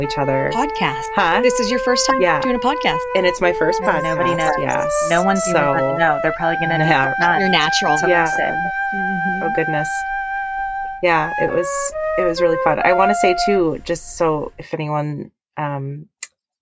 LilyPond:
\new Staff \with { instrumentName = "flute" } { \time 4/4 \tempo 4 = 141 a'2. b'4 | c''2 b'2 | a'4 c''2 d''4 | e''2. g''4~ |
g''1~ | g''1~ | g''2 gis''4 cis''4 | dis''4 c''4 f''2 | }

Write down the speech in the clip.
each other podcast. Huh? This is your first time yeah. doing a podcast, and it's my first yeah, podcast. Nobody knows. Yes, no one's so, even going to know. They're probably going to know. You're natural. yeah. Mm-hmm. Oh goodness. Yeah, it was it was really fun. I want to say too, just so if anyone, um,